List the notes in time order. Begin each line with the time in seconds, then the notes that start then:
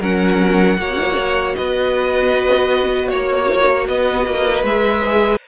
0.00 F#3 C#4 A#4 F#5
0.77 A#3 F#4 C#5
1.54 B3 B4 D#5
3.09 A#3 C#5
3.87 B3 B4 D#5
4.26 A#3
4.63 G#3 G#4 E5